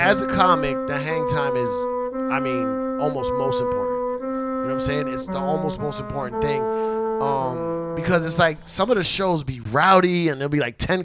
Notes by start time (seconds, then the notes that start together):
0.00 C4
1.07 B3
2.11 C4
3.15 B3
4.18 C4
5.26 F#3
5.77 G#3
6.30 A3
7.38 E3